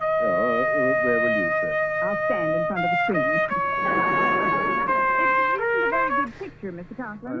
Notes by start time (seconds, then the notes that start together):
0.00 D#5
2.76 F5
3.13 D#5
3.49 C#5
4.87 C5
5.58 A#4
5.91 C5
6.09 C#5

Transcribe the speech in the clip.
Oh, uh, where will you sit? I'll stand in front of the screen. it, it isn't a very good picture, Mr. Conklin.